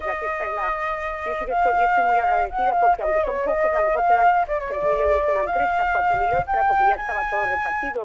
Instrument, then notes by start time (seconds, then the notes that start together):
flute
0.00 D#5
1.49 F5
2.50 F#5
2.71 F5
3.00 D#5
3.23 C#5
3.46 D#5
3.96 F5
4.47 D5
4.59 C#5
4.72 D5
5.46 F5
6.46 G5
6.96 G#5